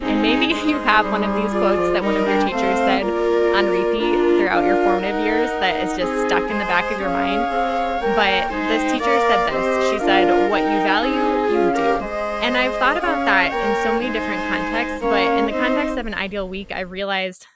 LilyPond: <<
  \new Staff \with { instrumentName = "flute" } { \time 4/4 \tempo 4 = 120 gis'4 c''2 d''4 | dis''8 g''8 f''4 d''2 | ais'4 f''4 fis''2 | gis''2 f''2 |
g''4 gis''8 g''8 f''4 dis''4 | f''4 g''4 gis''4 f''4 | dis''2 f''4 g''4 | gis''2 f''4 dis''4 | }
  \new Staff \with { instrumentName = "viola" } { \time 4/4 dis'4 gis'2. | ais'4 c''4 ais'2 | f'4 ais'2. | gis'4 c''4 cis''2~ |
cis''4 c''4 d''4 c''4 | ais'2 gis'4. ais'8 | c''2 cis''2 | c''2 cis''4 c''4 | }
  \new Staff \with { instrumentName = "viola" } { \time 4/4 c'4 dis'2 f'4 | dis'8 d'8 c'4 f'2 | d'4 f'4 dis'2~ | dis'4 gis'2. |
ais'4 dis'4 ais'4 g'4 | f'4 dis'2 f'8 g'8 | gis'2. ais'4 | dis'2 cis'4 dis'4 | }
  \new Staff \with { instrumentName = "bassoon" } { \time 4/4 gis,4 gis4 g4. f8 | g4 a4 ais2~ | ais4 d'4 dis'2 | c'4 gis4 cis'4 c'4 |
ais4 gis4 ais4 c'4 | d'4 dis'4 c'4 cis'4 | gis2 cis'4 ais4 | gis2 ais4 c'4 | }
>>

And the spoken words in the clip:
And maybe you have one of these quotes that one of your teachers said on repeat throughout your formative years that is just stuck in the back of your mind. But this teacher said this She said, What you value, you do. And I've thought about that in so many different contexts, but in the context of an ideal week, I realized